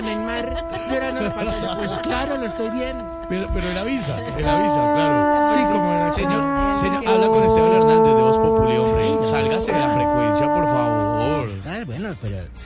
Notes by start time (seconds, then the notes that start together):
0.00 E4
4.42 D4
6.18 C#4
7.03 A3
9.69 D4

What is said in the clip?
Neymar llorando en la pantalla. Pues claro, lo estoy viendo. Pero, pero él avisa, él avisa, claro. Sí, como era. Señor, señor habla con Esteban Hernández de Voz Populi, hombre. Ay, Sálgase de la frecuencia, por favor. Ah, bueno, pero